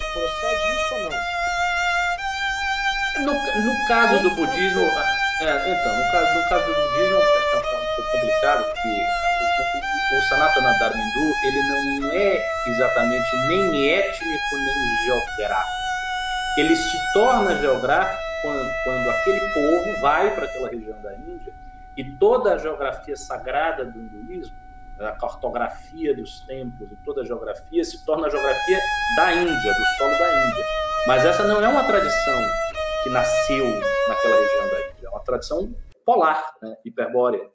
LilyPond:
\new Staff \with { instrumentName = "violin" } { \time 4/4 \tempo 4 = 55 dis''4 f''4 g''4 gis''4 | g''4 f''4 d''4 dis''4 | f''4 g''4 gis''4 e''4~ | e''4 gis''4 fis''2~ |
fis''8 e''2~ e''8 fis''4~ | fis''1~ | fis''2 gis''4 fis''8 e''8 | dis''4 e''4 dis''4 cis''4 | }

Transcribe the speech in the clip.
Procede isso ou não? No, no caso do budismo, é, então, no caso, no caso do budismo é, é, é um pouco complicado, porque o, o, o Sanatana Dharma Hindu, ele não é exatamente nem étnico, nem geográfico. Ele se torna geográfico quando, quando aquele povo vai para aquela região da Índia e toda a geografia sagrada do hinduísmo a cartografia dos templos e toda a geografia se torna a geografia da Índia, do solo da Índia. Mas essa não é uma tradição que nasceu naquela região da Índia, é uma tradição polar, né, hiperbórea.